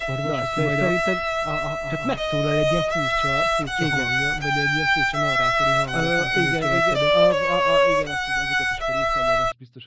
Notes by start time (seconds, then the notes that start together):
0.00 E5
2.17 D#5
2.90 E5
3.67 F#5
4.41 G5
5.13 E5
5.87 F#5
6.61 E5
6.94 D5
7.31 C#5
8.06 F#5
8.80 E5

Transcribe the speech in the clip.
Orvos, Na, szer- szerintem... A, a, megszólal egy ilyen furcsa, furcsa igen. hang, vagy egy ilyen furcsa narrátori hang. Uh, igen, igen, a, a, a, igen azt is, azokat is felírtam, majd azt biztos